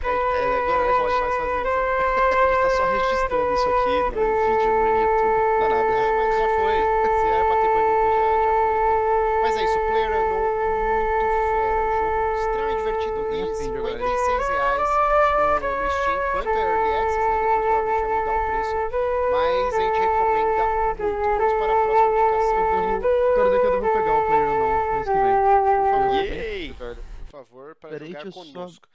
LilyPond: \new Staff \with { instrumentName = "flute" } { \time 4/4 \tempo 4 = 73 b'2 c''2 | b'4 a'2.~ | a'1~ | a'1~ |
a'4 b'8 cis''8 d''4 cis''4 | a'2. b'4 | a'4. gis'8 a'2 | b'4 a'4. g'4. | }